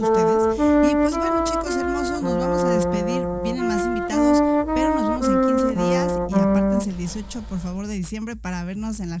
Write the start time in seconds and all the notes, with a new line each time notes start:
0.00 A3
0.57 D4
1.11 E4
1.65 F4
2.21 F3
3.56 F4
4.11 D4
4.65 D#4
5.19 C4
5.74 F3
6.30 G3